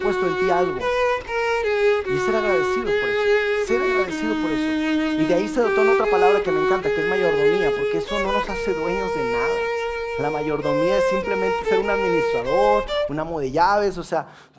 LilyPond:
\new Staff \with { instrumentName = "violin" } { \time 4/4 \tempo 4 = 147 fis'2 b'4 ais'4 | gis'4 fis'2 gis'4~ | gis'4 fis'4 dis'2~ | dis'4.~ dis'16 g'4 gis'4 fis'16~ |
fis'8. gis'2. cis''16~ | cis''16 b'8 ais'2.~ ais'16~ | ais'2 c''4. ais'8~ | ais'8 a'8 ais'4. c''4 d''8 | }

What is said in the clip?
puesto en ti algo. Y es ser agradecido por eso. Ser agradecido por eso. Y de ahí se detona otra palabra que me encanta, que es mayordomía, porque eso no nos hace dueños de nada. La mayordomía es simplemente ser un administrador, un amo de llaves, o sea,